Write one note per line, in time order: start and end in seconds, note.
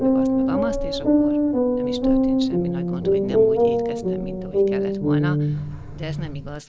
0.00 0.50 C4
0.52 1.02 C#4
1.05 1.53 D4
1.53 2.02 B3
2.02 2.51 C4
2.51 3.01 F3
3.04 3.29 G3
3.32 3.55 A3
3.55 4.03 A#3
4.03 4.53 F#3
4.53 5.01 G3
5.01 5.51 D3